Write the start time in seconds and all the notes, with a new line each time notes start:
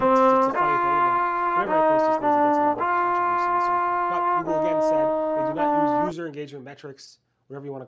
0.00 C4
0.54 F4
1.66 D#4
2.21 D4
2.79 F4
4.45 D#4
5.56 D4